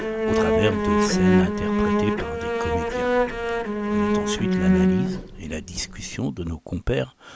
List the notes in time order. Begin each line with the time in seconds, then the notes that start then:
0.00 A3
0.73 G#3
1.11 F#3
1.44 G#3
2.21 A#3
2.92 B3
3.30 A#3
3.64 G#3
4.39 F#3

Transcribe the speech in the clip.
au travers de scènes interprétées par des comédiens. Venait ensuite l'analyse et la discussion de nos compères,